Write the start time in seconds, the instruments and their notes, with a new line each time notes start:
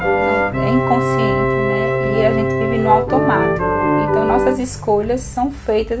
0.00 tuba G3, trombone D4, horn B4, trumpet F5
0.51 tuba C3, trombone C4, horn G4, trumpet E5
2.80 trombone B3
3.07 tuba D3, trombone A3, horn F#4, trumpet D5
3.32 tuba E3, horn G4
3.58 tuba F#3, trombone D4, horn A4, trumpet C5
3.79 tuba D3, horn F#4
4.06 tuba G3, horn G4, trumpet B4